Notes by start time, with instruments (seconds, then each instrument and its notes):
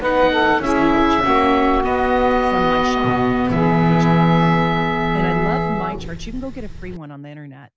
0.00 double bass B3, viola D#4, saxophone B4, oboe F#5
0.31 saxophone A4
0.58 double bass C#4, saxophone G#4, oboe E5
0.65 viola E4
1.22 double bass A#3, viola C#4, saxophone F#4
1.83 viola B3, double bass B3, oboe D#5
3.04 double bass B2
3.50 double bass E3, saxophone G#4, oboe E5